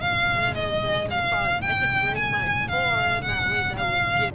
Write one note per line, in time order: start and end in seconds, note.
0.00 0.54 F5
0.54 1.08 D#5
1.10 1.61 F5
1.61 2.15 G5
2.15 2.68 G#5
2.68 3.21 F5
3.21 3.75 F#5
3.77 4.30 F5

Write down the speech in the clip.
And then I thought I could bring my four, and that way that would give